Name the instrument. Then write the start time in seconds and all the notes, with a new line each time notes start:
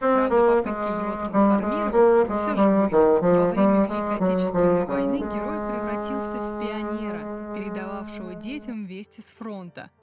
bassoon
0.01 C4
0.29 A#3
0.65 G#3
1.32 G3
1.61 G#3
1.92 A#3
2.28 G#3
2.55 G3
2.91 D#3
3.21 F3
3.55 G3
3.87 G#3
4.19 F#3
4.53 F3
4.86 C#3
5.18 G#3